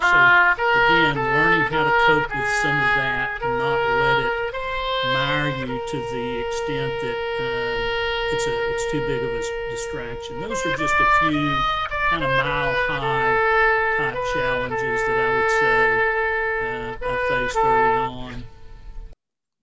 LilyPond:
\new Staff \with { instrumentName = "oboe" } { \time 4/4 \tempo 4 = 106 f'4 ais'4 a'4 ais'4 | gis'2 ais'2 | c''2 ais'2~ | ais'1~ |
ais'2~ ais'8 c''8 d''4 | dis''4 d''8 c''8 b'4 a'4~ | a'4 b'4 a'2~ | a'2 b'4 a'4 | }